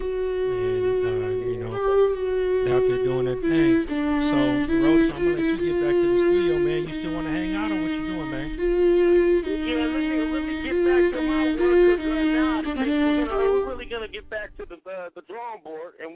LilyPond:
\new Staff \with { instrumentName = "viola" } { \time 4/4 \tempo 4 = 140 fis'1 | g'4 fis'2. | e'4 d'2 e'4 | f'8 e'8 f'2. |
dis'1 | f'2 dis'2~ | dis'4 f'4 dis'4 f'4 | dis'4. d'16 c'16 d'4 g'4 | }